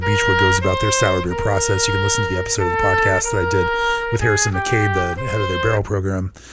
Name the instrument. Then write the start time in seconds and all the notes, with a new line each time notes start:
oboe
0.01 A#4
0.61 C5
1.29 A#4
2.58 A4
3.23 A#4
4.19 G#4
4.52 G4
5.16 C5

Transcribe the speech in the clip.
Beachwood goes about their sour beer process. You can listen to the episode of the podcast that I did with Harrison McCabe, the head of their barrel program,